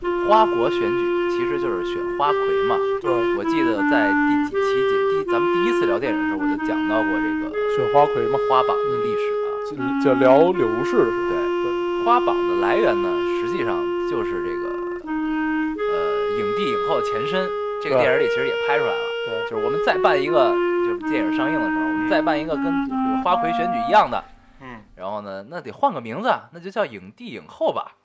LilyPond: \new Staff \with { instrumentName = "clarinet" } { \time 4/4 \tempo 4 = 80 f'2. g'4 | f'8 e'8 d'4 g'4 f'4 | dis'8 d'16 dis'4~ dis'16 gis'2~ | gis'4 cis'4 f'2~ |
f'1 | dis'4 gis'2. | ais'2 gis'8 fis'8 f'4 | dis'2 cis'8 c'8 ais4 | }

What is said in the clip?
花国选举其实就是选花魁嘛。对，我记得在第几期节第一咱们第一次聊电影的时候，我就讲到过这个选花魁嘛，花榜的历史啊。就就聊柳如是的时候。对，对，花榜的来源呢，实际上就是这个呃影帝影后的前身。这个电影里其实也拍出来了，对。就是我们再办一个，就是电影上映的时候，我们嗯。再办一个跟这个花魁选举一样的，嗯。然后呢，那得换个名字啊，那就叫影帝影后吧。